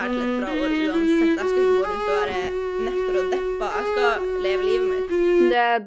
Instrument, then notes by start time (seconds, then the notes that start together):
viola
0.00 B3
0.46 D#4
0.92 E4
1.39 F#4
1.83 G#4
2.31 F#4
3.70 G#4
4.15 F#4
5.09 F4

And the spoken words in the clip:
her til et bra år uansett. Jeg skal ikke gå rundt og være nedfor og deppa. Jeg skal leve livet mitt. Det,